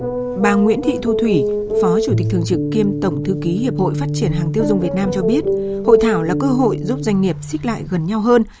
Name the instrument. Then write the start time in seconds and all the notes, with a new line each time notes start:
tuba
0.00 B3
0.40 A#3
0.81 B3
1.04 A3
1.24 G#3
1.68 A3
2.08 A2
2.49 D3
4.59 D4
4.81 C#4
5.02 B3
5.20 A3
5.43 G3
5.84 A3
6.25 D3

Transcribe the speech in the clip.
Bà Nguyễn Thị Thu Thủy, Phó Chủ tịch Thường trực kiêm Tổng Thư ký Hiệp hội Phát triển hàng tiêu dùng Việt Nam cho biết, hội thảo là cơ hội giúp doanh nghiệp xích lại gần nhau hơn